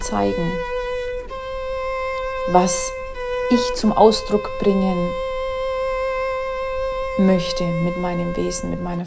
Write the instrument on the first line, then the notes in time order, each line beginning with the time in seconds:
viola
0.00 B4
1.29 C5
3.14 B4
3.83 C5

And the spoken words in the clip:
zeigen, was ich zum Ausdruck bringen möchte mit meinem Wesen, mit meiner